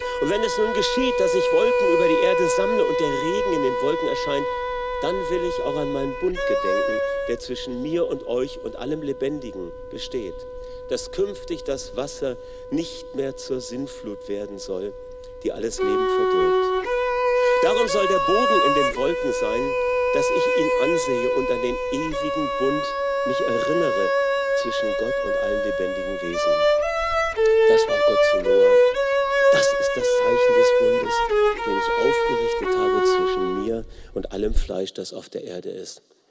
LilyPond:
\new Staff \with { instrumentName = "violin" } { \time 4/4 \tempo 4 = 57 b'1~ | b'2 cis''4 b'4~ | b'1~ | b'2. fis'4 |
b'4 cis''4 b'2~ | b'4 cis''2.~ | cis''4 d''8 e''8 a'8 d''8 b'8 cis''8~ | cis''8 b'4 ais'16 gis'16 ais'4 fis'4 | }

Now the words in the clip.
Und wenn es nun geschieht, dass ich Wolken über die Erde sammle und der Regen in den Wolken erscheint, dann will ich auch an meinen Bund gedenken, der zwischen mir und euch und allem Lebendigen besteht, dass künftig das Wasser nicht mehr zur Sinnflut werden soll, die alles Leben verdirbt. Darum soll der Bogen in den Wolken sein, dass ich ihn ansehe und an den ewigen Bund mich erinnere zwischen Gott und allen lebendigen Wesen. Da sprach Gott zu Noah, das ist das Zeichen des Bundes, den ich aufgerichtet habe zwischen mir und allem Fleisch, das auf der Erde ist.